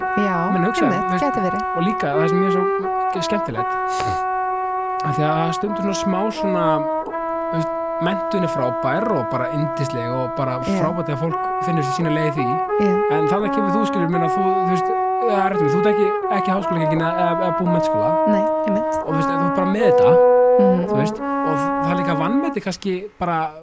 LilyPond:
\new Staff \with { instrumentName = "trombone" } { \time 4/4 \tempo 4 = 85 fis'2. g'4 | fis'8 e'8 fis'2. | e'4 dis'4 e'2~ | e'1 |
fis'4 e'8 fis'8 gis'4 cis'4 | fis'2 gis'4 fis'8 e'16 dis'16 | e'4 dis'2 cis'4 | b4. gis8 cis'2 | }